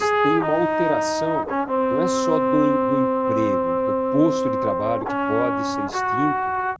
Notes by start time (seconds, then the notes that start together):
0.00 G#4
0.41 D#4
1.49 C#4
1.67 C4
5.07 C#4
5.92 F#4